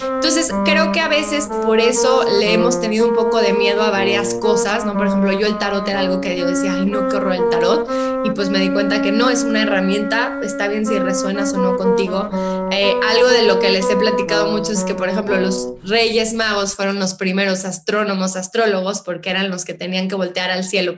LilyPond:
\new Staff \with { instrumentName = "bassoon" } { \time 4/4 \tempo 4 = 122 c'4 g4 gis4 a4 | ais4 f4 ais2 | ais,4 ais8 gis8 g4 gis4 | cis4 cis'4 c'4 ais4 |
c'4 cis'2.~ | cis'2 c'4 cis'8 b8 | ais8 gis8 fis4 b4 ais4 | b4 e4 fis4 b,4 | }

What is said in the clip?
Entonces, creo que a veces por eso le hemos tenido un poco de miedo a varias cosas, ¿no? Por ejemplo, yo el tarot era algo que yo decía, ay, no, qué horror el tarot. Y pues me di cuenta que no es una herramienta, está bien si resuenas o no contigo. Eh, algo de lo que les he platicado mucho es que, por ejemplo, los reyes magos fueron los primeros astrónomos, astrólogos, porque eran los que tenían que voltear al cielo